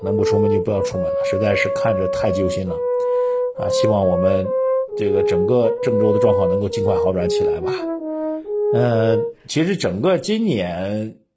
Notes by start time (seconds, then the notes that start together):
0.00 A4
0.69 B4
0.91 C#5
2.65 B4
3.55 C5
3.99 C#5
4.43 C5
4.88 G#4
5.60 A#4
5.76 B4
6.69 A#4
7.15 G#4
7.59 F#4
7.78 E4
7.98 D#4
8.44 G#4
8.91 A#4